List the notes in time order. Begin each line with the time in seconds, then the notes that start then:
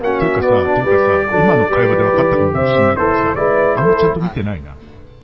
0.00 A#3 C#4 F#4 F#5
0.20 E5
0.40 B3 D5
0.65 D4
0.82 G3 G4 B4
1.30 F#3 D4 A4
1.67 G3 G4 B4
1.90 F3
2.13 E3
2.31 D3
2.52 C3 C5 E5
2.73 C4
2.95 B3 E4 A4 C5
3.13 A3
3.35 G#3 E4 B4 D5
3.76 A3 A4 C5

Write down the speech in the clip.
ていうかさ、ていうかさ、今の会話で分かったかもしんないけどさ、あんまちゃんと見てないな。